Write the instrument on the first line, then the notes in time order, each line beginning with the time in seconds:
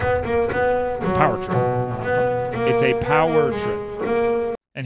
double bass
0.00 B3
0.24 A#3
0.52 B3
1.03 F#3
1.52 B2
2.02 B3
2.54 A#3
3.03 B3
3.26 A#3
3.50 G#3
4.05 A#3